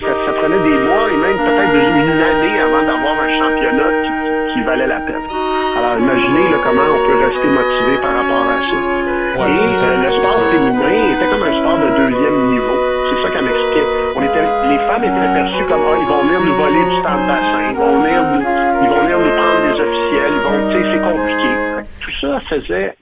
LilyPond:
<<
  \new Staff \with { instrumentName = "flute" } { \time 4/4 \tempo 4 = 88 dis''2 f''4 g''4~ | g''2.~ g''8 ais''8~ | ais''8. gis''4 ais''4 gis''4~ gis''16~ | gis''4.~ gis''16 fis''2~ fis''16~ |
fis''8. e''4 dis''2~ dis''16~ | dis''8. f''4~ f''16 fis''8. gis''4~ gis''16 | ais''4 gis''4 fis''4 f''4 | dis''4 cis''4 dis''4 c''4 | }
  \new Staff \with { instrumentName = "oboe" } { \time 4/4 ais'1~ | ais'2.~ ais'8. dis''16~ | dis''8. cis''2 dis''4 cis''16~ | cis''4~ cis''16 b'8 ais'4 cis''4 b'16~ |
b'4~ b'16 ais'8 b'2~ b'16~ | b'2 ais'8. b'16 cis''4~ | cis''4 c''4 ais'4 gis'8 ais'8 | c''4 ais'2 gis'4 | }
  \new Staff \with { instrumentName = "clarinet" } { \time 4/4 g'2 d'4 dis'4~ | dis'2.~ dis'8. fis'16~ | fis'8. f'4 fis'2~ fis'16~ | fis'8. f'4 fis'4. e'8 dis'16~ |
dis'8. e'4 fis'2~ fis'16~ | fis'8. gis'4~ gis'16 cis'8. fis'8. f'8 | fis'4 dis'4 cis'8 dis'8 f'4~ | f'2 dis'2 | }
  \new Staff \with { instrumentName = "bassoon" } { \time 4/4 dis'2 ais4 dis4~ | dis2.~ dis8. dis'16~ | dis'8. cis'8 b8 ais4 b4 cis'16~ | cis'8. cis4 fis4 ais4 b16~ |
b8. cis'4 b2 ais16~ | ais8. gis4~ gis16 fis4 ais8 cis8 | fis8 f8 fis8 gis8 ais8 c'8 cis'4 | a4 ais8 gis8 g4 gis4 | }
>>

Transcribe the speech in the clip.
ça, prenait des mois et même peut-être une année avant d'avoir un championnat qui, valait la peine. Alors, imaginez là, comment on peut rester motivé par rapport à ça et euh, le sport féminin était comme un sport de deuxième niveau. C'est ça qu'elle m'expliquait. On était, les femmes étaient perçues comme ah, ils vont venir nous voler du temps de bassin, ils vont venir nous, ils vont venir nous prendre des officiels, ils vont, tu sais, c'est compliqué. tout ça faisait